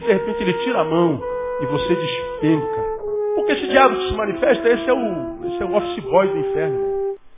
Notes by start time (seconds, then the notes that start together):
0.01 A#4
1.19 B4
2.38 A4
2.99 G#4
3.58 F#4
4.22 E4
5.38 F4
6.01 G4